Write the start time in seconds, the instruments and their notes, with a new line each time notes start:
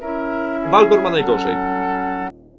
0.00 bassoon C#4, clarinet E4, oboe A#4, flute E5
0.62 oboe G#4
1.15 bassoon F#3, clarinet C#4, oboe A4, flute F#5